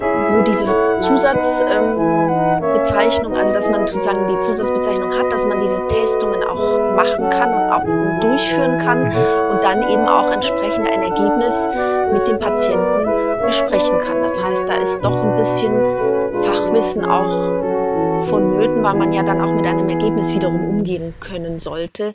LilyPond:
<<
  \new Staff \with { instrumentName = "flute" } { \time 4/4 \tempo 4 = 92 e''4 fis''2 gis''8 fis''8 | e''4 dis''4 cis''4 dis''4~ | dis''2 e''4 fis''4 | gis''2 fis''2 |
e''4 fis''2 e''8 d''8 | e''4 d''8 cis''4. b'4~ | b'2 cis''8 b'8 a'4 | b'4 gis'2. | }
  \new Staff \with { instrumentName = "saxophone" } { \time 4/4 gis'4 cis''8 a'8 b'2 | cis''8 ais'8 fis'8 gis'8 ais'4 b'4~ | b'2. a'4 | gis'8 a'8 b'8 gis'8 cis''4 b'4~ |
b'8 a'4. d''8 cis''8 b'8 ais'8 | b'8 cis''8 b'4. ais'8 fis'4~ | fis'4 f'8 fis'8 gis'4 fis'4~ | fis'4 e'2. | }
  \new Staff \with { instrumentName = "horn" } { \time 4/4 e'2 dis'4 e'8 dis'8 | cis'4 dis'8 e'8 fis'2~ | fis'2 b4 cis'8 dis'8 | e'2. d'4 |
e'4 d'8 e'8 fis'4 b4 | e'8 cis'8 d'8 e'8 fis'4 d'4 | b8 cis'8 d'4 cis'2 | b1 | }
  \new Staff \with { instrumentName = "tuba" } { \time 4/4 cis'8 b8 a8 fis8 b4 e4 | ais4 b4 fis4 b4~ | b4 a4 gis4 fis4 | e8 fis8 e4 a4 b4 |
cis'4 d'8 cis'8 b8 a8 gis8 fis8 | gis8 ais8 b4 fis4 b,4 | b8 a8 gis8 fis8 f4 fis8 e8 | dis4 e2. | }
>>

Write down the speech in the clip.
wo diese Zusatzbezeichnung, ähm, also dass man sozusagen die Zusatzbezeichnung hat, dass man diese Testungen auch machen kann und auch durchführen kann mhm. und dann eben auch entsprechend ein Ergebnis mit dem Patienten besprechen kann. Das heißt, da ist doch ein bisschen Fachwissen auch vonnöten, weil man ja dann auch mit einem Ergebnis wiederum umgehen können sollte.